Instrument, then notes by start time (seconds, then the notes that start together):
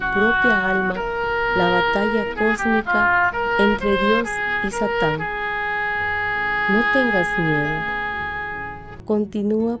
oboe
0.00 F#4
0.95 A#4
2.36 G#4
2.58 G4
2.85 F4
3.32 A#4
3.80 C5
4.23 G#4
4.71 A#4
5.18 G#4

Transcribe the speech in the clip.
propia alma la batalla cósmica entre Dios y Satán. No tengas miedo. Continúa